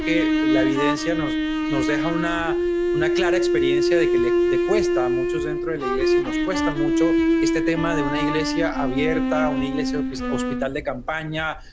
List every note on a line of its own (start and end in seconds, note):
0.00 0.74 D#4
0.74 0.96 D4
0.96 2.44 D#4
2.45 5.77 F4
5.80 5.99 G4
5.99 6.24 F4
6.26 6.51 D#4
6.52 6.75 D4
6.75 7.73 E4
7.74 8.72 D4
8.72 10.18 C4
10.18 10.67 B3